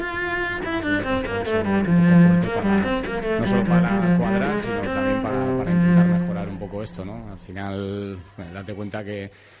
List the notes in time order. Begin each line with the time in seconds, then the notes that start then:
0.00 F4
0.64 E4
0.82 D4
1.03 C4
1.25 A#3
1.45 A3
1.64 G3
1.86 F3
2.44 A#3
2.62 G3
2.83 C4
3.05 A#3
3.22 A3
3.45 G3
3.66 F3
3.88 G3
4.01 F3
4.24 G3
4.46 G#3
4.63 A#3
4.86 C4
5.27 C3
5.65 F3